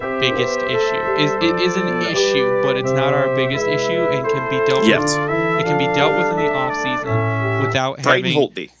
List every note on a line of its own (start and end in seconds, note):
0.00 0.33 C4
0.00 0.72 G4
0.00 2.11 C5
0.00 1.39 E5
0.35 0.70 B3
0.70 1.05 A3
0.70 2.12 A4
1.05 1.41 G3
1.39 2.12 F3
1.39 2.81 D5
2.12 2.82 G3
2.12 3.53 G4
2.12 2.82 B4
2.82 3.52 C3
2.82 3.52 C5
2.82 4.23 E5
3.53 4.22 G#3
3.53 4.94 E4
3.53 4.25 B4
4.22 4.93 A3
4.22 7.40 A4
4.22 4.94 C5
4.94 5.29 D3
4.94 5.28 F4
4.94 5.28 D5
5.28 5.64 E3
5.28 5.64 E4
5.28 5.63 E5
5.63 5.99 F3
5.63 7.03 D4
5.63 6.34 F5
5.99 6.35 G3
6.36 7.07 A3
6.36 6.69 E5
6.69 7.04 D5
7.03 7.76 A2
7.03 7.74 C#4
7.03 7.76 E5
7.40 7.75 G4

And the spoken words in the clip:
biggest issue. Is it is an No. issue, but it's not our biggest issue and can be dealt with. Yet. It can be dealt with in the off season without Brighton having Holtby.